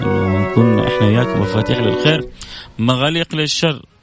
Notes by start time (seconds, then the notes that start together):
0.00 A#3 F#4 C#5 F#5
0.27 F#3 E5
0.55 B3 D5
0.83 B4
1.09 F#3 A#4 C#5
1.16 E4
1.41 D4 B4
1.70 B2 F#4